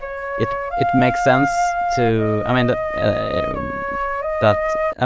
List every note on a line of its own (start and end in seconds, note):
0.00 0.70 C#5
0.70 2.11 F5
2.17 3.54 D#5
3.54 4.22 C#5
4.22 4.92 D#5